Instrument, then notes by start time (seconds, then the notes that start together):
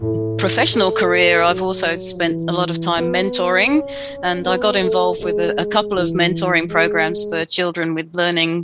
tuba
0.00 A2
0.72 A3
1.48 F#3
2.20 E3
2.96 B3
3.69 C#4
4.44 B3
4.80 A3
5.20 G#3
5.95 E3
6.68 G#3